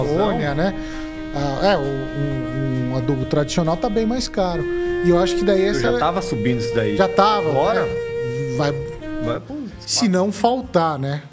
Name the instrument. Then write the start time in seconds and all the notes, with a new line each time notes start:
viola
0.00 D#4
4.51 F4
5.99 A#4
8.99 D#4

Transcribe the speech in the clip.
né? Ah, é, um, um adubo tradicional tá bem mais caro. E eu acho que daí eu essa. já tava subindo isso daí. já tava. Agora, né? Vai. Se não faltar, né?